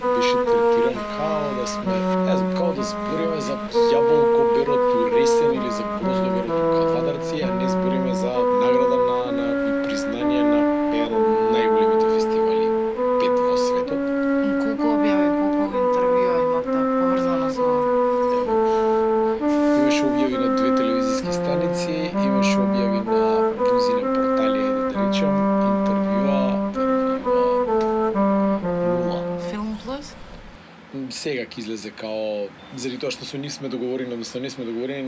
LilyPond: \new Staff \with { instrumentName = "bassoon" } { \time 4/4 \tempo 4 = 65 b8 ais8 gis4 fis4 gis4 | ais4 b8 ais8 gis8 fis8 e4 | fis4 b4 cis'4 d'4 | a2 b4 cis'4 |
d'4 b4 c'4 b4 | a4 d'4 c'4 f4 | g4 a8 b8 c'4 g4~ | g4 c'8 b8 a8 g8 f4 | }